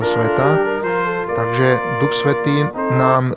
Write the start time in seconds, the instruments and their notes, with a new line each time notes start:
0.00 tuba A#3, trombone D4, horn F4, trumpet A#4
0.21 tuba A3
0.40 tuba G3, horn G4
0.63 horn A#4
0.82 tuba F3, trombone F4, trumpet C5
1.05 horn A4
1.26 tuba A#3, horn A#4, trumpet D5
2.73 tuba C4, trombone D#4, horn A4, trumpet C5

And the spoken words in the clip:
sveta. Takže Duch Svetý nám